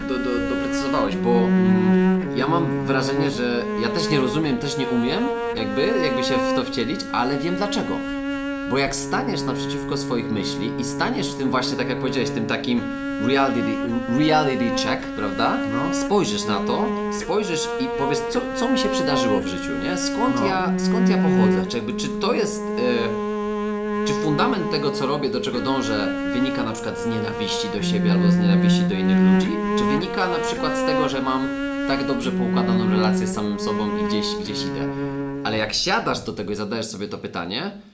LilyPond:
\new Staff \with { instrumentName = "cello" } { \time 4/4 \tempo 4 = 54 cis'4 fis4 cis4 gis4 | ais4 c'4 cis'2 | cis2.~ cis8 cis'8~ | cis'8 c'4 cis'4 gis4 ais8~ |
ais8 c'4 cis'4 fis4 gis8~ | gis2. cis'4 | ais4 f4 fis8 gis8 ais8 c'8 | cis'4 fis4 gis4 cis4 | }